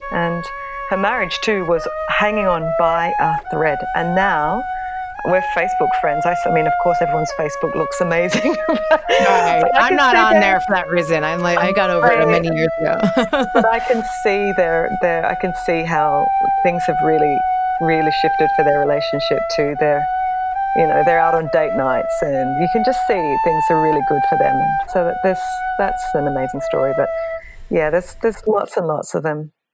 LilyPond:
\new Staff \with { instrumentName = "flute" } { \time 4/4 \tempo 4 = 70 cis''2 dis''4 e''8 gis''8 | fis''2 gis''8 fis''8 f''4~ | f''8 cis''4 dis''4 f''4 fis''8~ | fis''8 cis''4 d''4 e''4 fis''8~ |
fis''2~ fis''8 g''4 fis''8~ | fis''8. g''4~ g''16 e''4 fis''4 | g''4 e''4 fis''4 a''4 | g''4 fis''2 e''4 | }